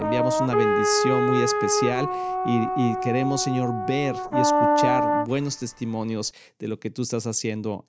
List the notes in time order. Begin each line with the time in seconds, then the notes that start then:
0.00 D#4
0.51 G#4
1.94 F#4
4.32 D4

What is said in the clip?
Enviamos una bendición muy especial y, y queremos, Señor, ver y escuchar buenos testimonios de lo que tú estás haciendo